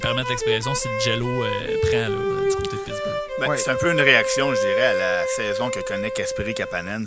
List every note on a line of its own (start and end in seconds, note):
0.00 0.20 C5
0.21 0.39 B4
0.39 0.59 A4
0.61 0.80 B4
0.80 1.20 C5
1.22 1.63 B4
1.66 2.05 A4
2.05 2.87 G4
2.88 3.28 D5
3.28 6.92 C5